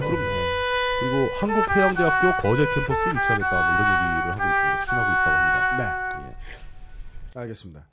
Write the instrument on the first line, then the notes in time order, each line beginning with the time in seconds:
oboe
0.00 B4
1.47 A4
1.68 G4
1.95 F#4
2.43 B4
2.89 A4
3.15 G4
3.39 F#4
4.37 G4
4.86 F#4